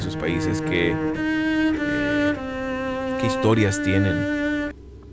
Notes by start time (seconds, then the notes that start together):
0.00 D#3
1.14 D#4
1.76 D4
2.35 C4
3.53 D4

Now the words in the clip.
sus países, qué, eh, qué historias tienen.